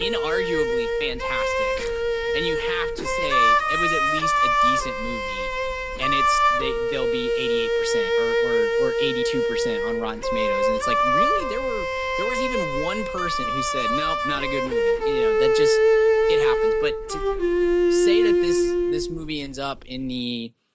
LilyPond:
\new Staff \with { instrumentName = "viola" } { \time 4/4 \tempo 4 = 100 ais'2 c''4 ais'4~ | ais'4 c''8 d''8 dis''4 d''4 | c''2 d''4 ais'4~ | ais'1~ |
ais'4 c''4 d''4 c''4~ | c''2 d''2 | c''8 ais'8 a'2.~ | a'8 g'8 f'2. | }